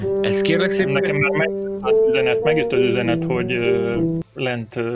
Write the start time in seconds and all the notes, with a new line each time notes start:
0.00 G3
1.84 A3
2.42 A#3
2.72 G3
3.02 E3
3.33 F#3
3.63 G3
3.94 E3